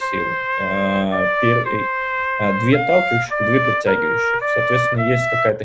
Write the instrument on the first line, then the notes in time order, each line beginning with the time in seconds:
trumpet
0.00 C5
1.11 D5
1.65 C5
2.72 F5
3.30 D5
3.86 A#4
4.40 D5
4.97 E5